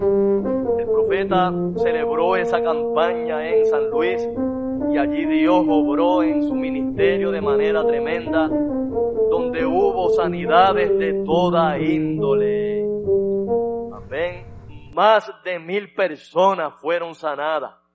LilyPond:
\new Staff \with { instrumentName = "tuba" } { \time 4/4 \tempo 4 = 138 g4 c'8 ais8 a8 g8 f4 | ais1 | a4 ais4 c'4 d'4 | dis'4 d'4 dis'8 d'8 c'4 |
g4 gis4 ais4 dis'8 d'8 | c'8 ais8 a8 b8 c'8 ais8 a8 f8 | ais8 gis8 g4 f4 dis4 | gis2 g4 ais4 | }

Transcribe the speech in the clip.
El profeta celebró esa campaña en San Luis y allí Dios obró en su ministerio de manera tremenda, donde hubo sanidades de toda índole. Amén. Más de mil personas fueron sanadas